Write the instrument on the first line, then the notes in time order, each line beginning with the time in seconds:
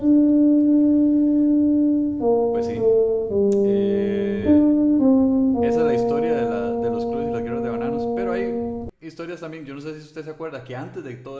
tuba
0.00 D4
2.20 A#3
2.76 A3
3.29 G3
4.45 D4
4.99 C4
5.54 A#3